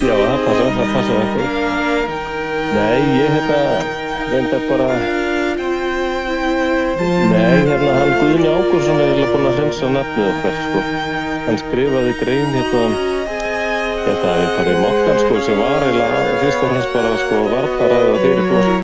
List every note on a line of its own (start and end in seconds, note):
0.00 0.68 C4
0.00 1.39 D#4
0.00 0.33 G4
0.00 1.38 D#5
0.34 0.66 G#4
0.66 1.38 G3
0.66 5.55 A#4
1.38 2.07 A#3
1.38 2.06 D4
1.38 2.08 F5
2.06 4.17 D#3
2.06 4.85 D#4
2.06 4.87 G5
4.17 4.86 D#4
4.87 5.57 D4
4.87 6.27 F4
4.87 5.56 F5
5.57 6.97 C4
5.57 8.37 C5
5.57 6.96 G5
6.27 6.97 E4
6.98 7.67 F3
6.98 7.33 F4
6.98 7.32 A5
7.33 7.68 E4
7.33 7.65 G5
7.65 8.36 A3
7.65 9.76 F4
7.65 8.35 F5
8.37 9.09 A#3
8.37 12.55 A#4
8.37 9.76 D5
9.09 9.75 A#2
9.75 11.84 D#3
9.75 12.55 D#4
9.75 11.86 G5
11.84 12.89 D#4
11.84 13.25 A#5
12.55 13.25 F#4
12.55 14.64 D#5
12.93 13.26 C#4
13.25 14.65 C4
13.25 16.74 G#4
13.25 13.96 G#5
13.96 15.33 F#5
14.65 15.34 G#3
14.65 15.33 C5
15.33 16.03 C#4
15.33 17.77 C#5
15.33 16.71 F5
16.06 16.75 B3
16.71 17.44 A#3
16.71 18.65 F#4
16.71 17.41 F#5
17.44 18.13 B3
17.44 18.12 D#5
17.78 18.47 B4
18.12 18.82 F#3
18.12 18.82 C#5
18.47 18.82 A#4
18.65 18.82 E4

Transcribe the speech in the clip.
Já, það passar, það passar ekkur. Já. Nei, ég hérna reyndar bara, nei, hérna hann Guðni Ágursson er eiginlega búin að hreinsa nafnið okkar, sko. Hann skrifaði grein hérna, ég held að það við bara í mokkan, sko, sem var eiginlega fyrst og fremst bara, sko, varnaræða fyrir flosa.